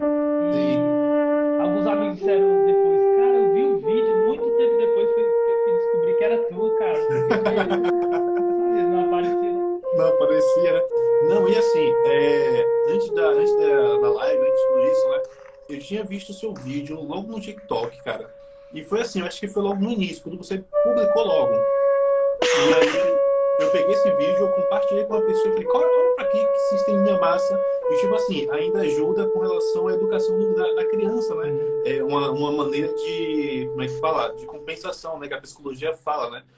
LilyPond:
\new Staff \with { instrumentName = "horn" } { \time 4/4 \tempo 4 = 55 d'2 g'4. a'8 | ais'2 a'4 f'4~ | f'4 c''4 ais'2 | gis'4 c''4 cis''2~ |
cis''2. d''8 cis''8~ | cis''8 b'8 cis''2 a'8 b'8 | cis''4. b'8 a'2~ | a'1 | }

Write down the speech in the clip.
E Sim. Alguns amigos disseram depois, cara, eu vi o vídeo, muito tempo depois foi que eu fui descobrir que era tu, cara. Porque não aparecia, né? Não, parecia, né? Não, e assim, é, antes, da, antes da, da live, antes de tudo isso, né? Eu tinha visto o seu vídeo logo no TikTok, cara. E foi assim, eu acho que foi logo no início, quando você publicou logo. E aí, eu peguei esse vídeo, eu compartilhei com a pessoa e falei, olha, para aqui que sisteminha massa. E, tipo assim, ainda ajuda com relação à educação do, da, da, criança, né? Uhum. É uma, uma maneira de, como é que fala? De compensação, né? Que a psicologia fala, né?